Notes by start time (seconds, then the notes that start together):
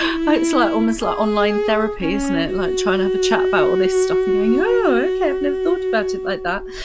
0.00 E4
1.00 G#4
2.00 C#4
2.47 F#4